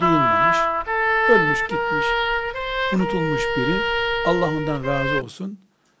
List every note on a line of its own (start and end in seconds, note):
0.00 0.84 E4
0.86 1.69 A4
1.69 2.54 A#4
2.54 2.96 C5
2.98 4.79 A#4
4.83 5.21 C5